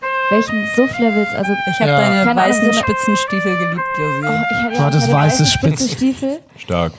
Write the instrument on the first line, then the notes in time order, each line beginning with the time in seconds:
trumpet
0.02 C5
0.47 D#5
0.93 F5
1.42 G5
1.86 F5
2.38 D#5
2.82 C5
3.27 D5
3.76 C5
4.22 F5
4.69 G5